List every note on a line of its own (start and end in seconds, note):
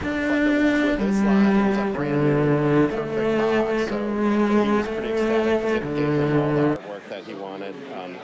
0.02 0.98 D4
0.98 1.94 G3
1.97 2.89 D3
2.89 3.86 A3
3.89 4.84 G#3
4.84 5.81 A3
5.82 6.76 D3